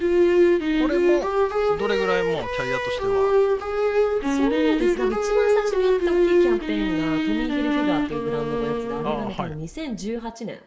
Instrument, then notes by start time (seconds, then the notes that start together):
viola
0.00 F4
0.60 D#4
0.91 F4
1.22 G4
1.50 G#4
1.79 A#4
2.41 B4
2.98 G4
3.60 G#4
4.22 C#4
4.50 D#4
4.80 F4
4.97 F#4
5.11 G#4
5.71 F#4
5.99 F4
6.61 D#4
7.48 D4
8.10 A#3